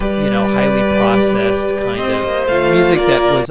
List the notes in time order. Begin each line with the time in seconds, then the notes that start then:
0.00 G3 G4 B4 D5
1.96 C4 C5 D#5
2.23 A#3
2.46 A3 F4 F5
2.94 A#3 A#4 D5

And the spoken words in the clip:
you know, highly processed kind of music that was